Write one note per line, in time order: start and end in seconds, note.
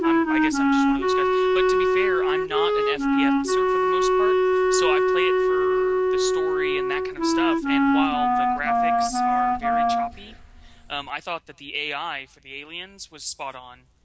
0.00 0.25 E4
0.25 0.49 D#4
0.50 0.99 C#4
0.99 2.46 F#4
2.49 2.96 G#4
2.96 3.44 C#4
3.44 7.13 F#4
7.17 7.61 E4
7.61 8.09 C#4
8.09 8.58 B3
8.63 9.10 A#3
9.10 9.59 B3
9.59 10.09 A#3